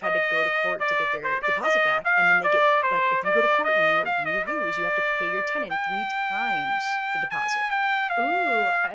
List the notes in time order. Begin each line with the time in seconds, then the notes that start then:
0.02 D#5
0.79 D5
1.23 C5
1.42 D5
1.62 D#5
2.04 F5
2.43 D5
2.82 C5
3.23 D5
3.63 D#5
4.05 F5
4.25 D#5
4.46 D5
5.69 G5
7.30 G#5
7.70 G5
8.09 F5